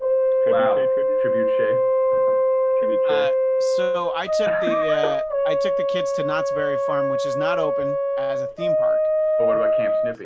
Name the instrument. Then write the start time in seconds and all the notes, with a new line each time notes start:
horn
0.00 C5
4.25 D#5
5.31 C#5
8.57 D#5